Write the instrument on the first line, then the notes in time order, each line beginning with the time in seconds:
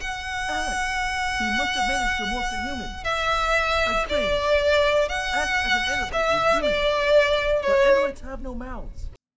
violin
0.00 F#5
3.03 E5
4.09 D5
5.08 F#5
6.12 E5
6.61 D5
7.62 C#5